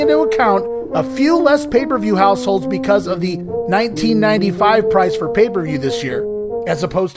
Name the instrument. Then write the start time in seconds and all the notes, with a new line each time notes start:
tuba
0.00 A3
0.42 A#3
0.90 C4
1.29 D4
1.76 D#4
2.18 B3
2.61 C4
3.04 F3
3.48 A#3
3.92 D#3
4.35 F3
4.57 G3
4.80 A3
5.23 A#3
5.66 C4
5.86 A#3
6.08 G#3
6.49 A#3